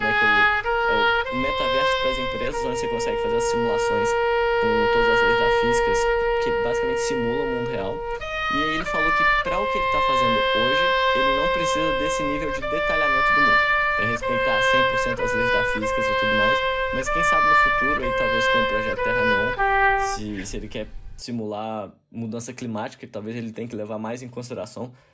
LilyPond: \new Staff \with { instrumentName = "oboe" } { \time 4/4 \tempo 4 = 95 gis'4 ais'4 c''2 | ais'1~ | ais'1~ | ais'4 dis''4 d''4 c''4~ |
c''1 | d''2~ d''8 c''4. | b'4 c''2 d''4~ | d''8 c''4. b'4 g'4 | }